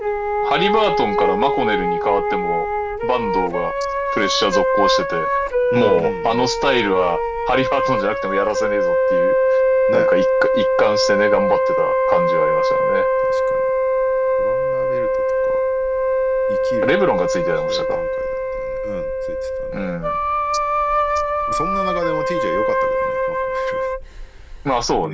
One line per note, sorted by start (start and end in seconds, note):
0.00 2.99 G#4
2.99 3.49 A#4
3.52 4.51 C#5
4.51 4.99 C5
4.99 5.49 C#5
5.50 6.00 B4
6.02 7.51 A#4
7.51 8.01 C5
8.02 8.52 C#5
8.52 20.02 C5
20.02 22.01 D5
22.01 24.01 C5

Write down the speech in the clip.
ハリバートンからマコネルに変わっても、バンドがプレッシャー続行してて、もう、あのスタイルは、ハリバートンじゃなくてもやらせねえぞっていう、ねなんか一貫してね、頑張ってた感じはありましたよね。確かに。バンダーベルトとか、生きる。レブロンがついてたましたか展開だったよね。うん、ついてたうね。ん。そんな中でも TJ 良かったけどね、マコネル。まあそうね。